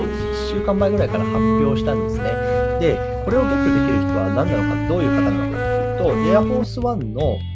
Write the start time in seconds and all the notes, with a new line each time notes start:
0.00 G#3
1.11 A3
2.17 B3
3.33 C#4
4.43 D4
4.96 C#4
5.53 B3
6.10 A3